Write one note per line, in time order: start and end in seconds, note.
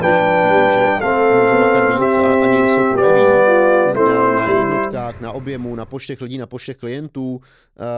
0.00 0.49 F3
0.00 1.00 D4
0.00 0.98 B4
0.00 1.00 G5
0.49 0.98 G3
0.99 1.51 A3
0.99 2.97 C4
0.99 1.97 A4
0.99 1.99 F5
1.51 1.98 B3
1.97 2.96 C4
1.97 3.45 G4
1.97 2.96 E5
2.96 3.93 G3
2.96 3.96 B3
2.96 3.94 D5
3.46 3.94 F4
3.93 4.43 A3
3.93 4.44 C4
3.93 4.92 E4
3.93 4.94 C5
4.44 4.95 G3
4.44 4.93 E4